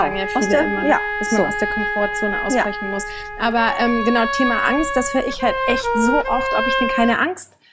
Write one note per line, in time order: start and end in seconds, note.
0.00 3.55 G#4
3.55 5.34 C#5
5.38 5.83 C5
5.83 6.24 A#4
6.24 7.13 C5